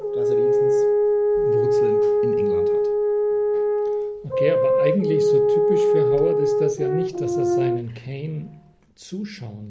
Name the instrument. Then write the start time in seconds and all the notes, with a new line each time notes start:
horn
0.00 G#4
4.30 C5
4.99 G#4
6.77 F#4
7.13 F4